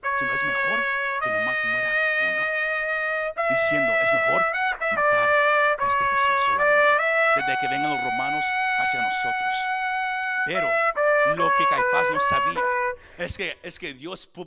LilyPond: \new Staff \with { instrumentName = "trumpet" } { \time 4/4 \tempo 4 = 148 cis''2. dis''4~ | dis''1~ | dis''16 e''2. fis''8 e''16~ | e''16 d''2 cis''4.~ cis''16~ |
cis''16 d''4 e''4 fis''4.~ fis''16~ | fis''1~ | fis''2 e''4 d''4 | cis''4 b'4 cis''4 b'4 | }